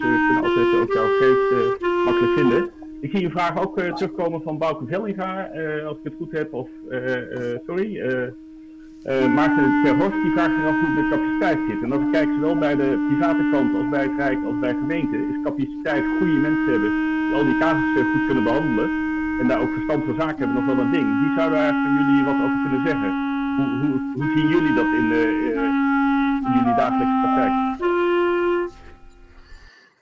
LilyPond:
\new Staff \with { instrumentName = "clarinet" } { \time 4/4 \tempo 4 = 67 dis'8 f'8 g'4 f'4 dis'4~ | dis'1~ | dis'2~ dis'16 d'4 dis'8.~ | dis'4~ dis'16 d'2~ d'8.~ |
d'4.~ d'16 dis'2~ dis'16~ | dis'2~ dis'8. cis'4~ cis'16~ | cis'2. dis'4~ | dis'8 cis'4 c'16 ais16 c'4 f'4 | }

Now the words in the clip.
we kunnen altijd ook jouw gegevens makkelijk vinden. Ik zie een vraag ook terugkomen van Bouke Vellinga, als ik het goed heb, of sorry, Maarten Ter Horst die vraagt zich af hoe het met capaciteit zit. En als ik kijk, zowel bij de private kant als bij het Rijk als bij gemeenten, is capaciteit goede mensen hebben die al die casussen goed kunnen behandelen. En daar ook verstand van zaken hebben nog wel een ding. Die zouden eigenlijk van jullie wat over kunnen zeggen. Hoe, hoe, hoe zien jullie dat in, uh, in jullie dagelijkse praktijk?